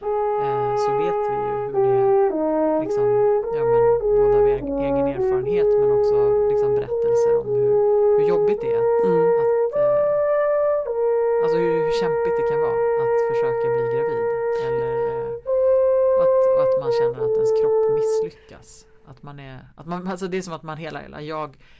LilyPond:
\new Staff \with { instrumentName = "horn" } { \time 4/4 \tempo 4 = 105 gis'2. g'4 | dis'4 gis'4 ais'4 gis'4 | cis'4 fis'8 gis'2~ gis'8 | ais'4 gis'2 ais'4~ |
ais'4 d''2 ais'4~ | ais'1~ | ais'2. c''4~ | c''4. ais'8 a'2 | }